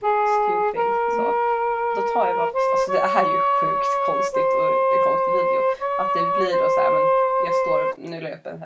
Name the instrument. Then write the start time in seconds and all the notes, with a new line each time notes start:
saxophone
0.01 G#4
0.74 A#4
2.53 C5
2.87 C#5
4.32 C5
5.78 C#5
6.49 C5